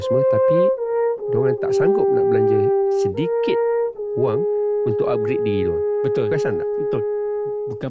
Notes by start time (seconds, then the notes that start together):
0.00 C5
0.78 A#4
1.18 G#4
1.56 G4
3.14 A#4
3.95 G#4